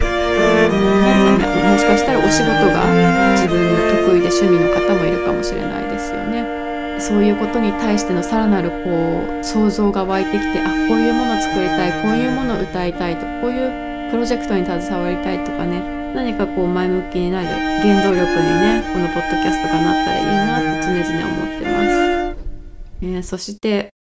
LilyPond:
<<
  \new Staff \with { instrumentName = "violin" } { \time 4/4 \tempo 4 = 86 d''4 dis''4 f''4 g''4 | f''4 dis''4 d''2 | f''1~ | f''2~ f''8 g''4.~ |
g''2~ g''8 f''4.~ | f''1~ | f''4 g''4 gis''4 g''4~ | g''2. f''4 | }
  \new Staff \with { instrumentName = "violin" } { \time 4/4 f'4 g'4 ais'2 | a'8 ais'8 c''4 ais'2~ | ais'1~ | ais'1~ |
ais'1~ | ais'1~ | ais'1~ | ais'1 | }
  \new Staff \with { instrumentName = "viola" } { \time 4/4 ais4. c'8 d'4 dis'8 d'8 | c'4 f'2. | d'1~ | d'2~ d'8 dis'4.~ |
dis'2~ dis'8 d'4.~ | d'1~ | d'4 dis'4 f'4 dis'4~ | dis'2. f'4 | }
  \new Staff \with { instrumentName = "cello" } { \time 4/4 ais8 a8 g4 ais4 dis4 | f8 g8 a4 ais2~ | ais1~ | ais2~ ais8 dis'4.~ |
dis'8 dis2 ais4.~ | ais1~ | ais4 dis'4 d'4 dis'4~ | dis'4 dis4 dis'4 d'4 | }
>>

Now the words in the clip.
あの何かねもしかしたらお仕事が自分の得意で趣味の方もいるかもしれないですよね。そういうことに対してのさらなるこう想像が湧いてきてあこういうものを作りたいこういうものを歌いたいとこういうプロジェクトに携わりたいとかね何かこう前向きになる原動力にねこのポッドキャストがなったらいいなと常々思ってます。えー、そして